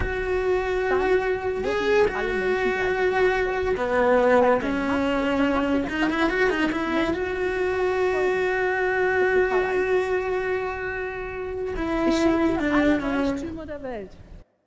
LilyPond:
\new Staff \with { instrumentName = "cello" } { \time 4/4 \tempo 4 = 143 fis'1 | gis'4 fis'2.~ | fis'4 b2 cis'4~ | cis'2 dis'8 e'8 fis'8 dis'8 |
e'4 fis'2.~ | fis'1~ | fis'1 | e'2 d'4 cis'4 | }